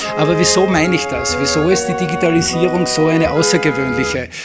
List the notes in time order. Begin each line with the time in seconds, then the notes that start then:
0.00 G#3 G#4 C5 D#5
0.83 C#4 C#5 F5
1.28 B3
1.67 A#3 F#4 F#5
2.50 B3 B4 D#5
2.94 A#3
3.34 G#3 G#4 F5